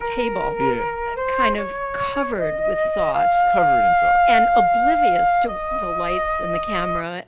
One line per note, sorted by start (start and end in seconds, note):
0.00 1.16 A#4
1.16 1.55 C5
1.56 2.34 C#5
2.37 3.12 D#5
3.12 5.46 F5
5.47 7.02 D#5